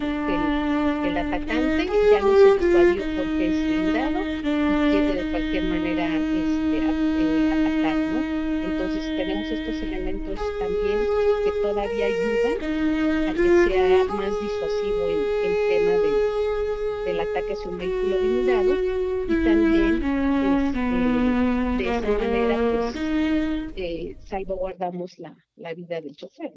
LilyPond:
\new Staff \with { instrumentName = "viola" } { \time 4/4 \tempo 4 = 81 d'2 dis'8 gis'8 g'8 f'8 | dis'2 d'4 dis'4~ | dis'1~ | dis'2 gis'2 |
ais'4 dis'4 f'8 fis'8 gis'4~ | gis'1 | fis'2 e'4 cis'4 | b4. ais16 gis16 ais4 dis'4 | }